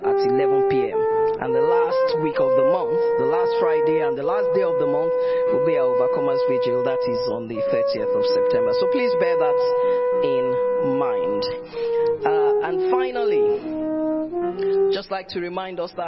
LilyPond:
\new Staff \with { instrumentName = "horn" } { \time 4/4 \tempo 4 = 128 g'2 a'4 ais'4 | c''8 ais'8 c''4 ais'2~ | ais'4 b'2.~ | b'1 |
cis''4 b'2.~ | b'1~ | b'4 ais'4 gis'4 fis'4 | gis'4 dis'4. f'8 g'4 | }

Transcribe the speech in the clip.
at 11 p.m. And the last week of the month, the last Friday and the last day of the month will be our Overcomers Vigil. That is on the 30th of September. So please bear that in mind. Uh, and finally, just like to remind us that